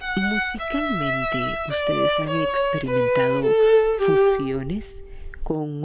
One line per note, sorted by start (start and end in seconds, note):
0.00 0.57 F#5
0.59 1.70 E5
1.70 2.26 D5
2.27 2.83 C#5
2.87 3.42 B4
3.42 3.98 A4
3.98 4.55 G4